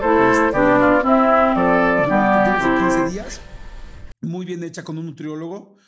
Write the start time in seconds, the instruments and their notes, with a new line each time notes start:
0.00 bassoon A3, clarinet E4, oboe A4, flute C5
0.52 bassoon B3, clarinet D4, oboe G4, flute D5
0.79 oboe F4
1.01 clarinet C4, bassoon C4, oboe E4, flute E5
1.55 bassoon F3, oboe A4, flute D5
2.07 bassoon G3, clarinet B3, oboe G4
2.57 bassoon C3, clarinet E4, flute C5